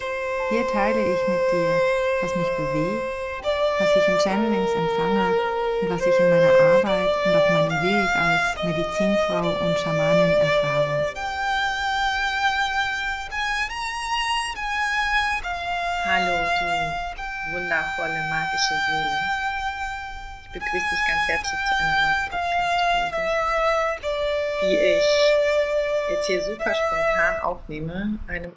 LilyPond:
\new Staff \with { instrumentName = "violin" } { \time 4/4 \tempo 4 = 70 c''1 | d''4 ais'2 c''4 | d''4 f''4 dis''4 d''4~ | d''4 g''2~ g''8 gis''8 |
ais''4 gis''4 f''2 | g''1 | gis''4 g''4 f''4 e''4 | d''2. e''4 | }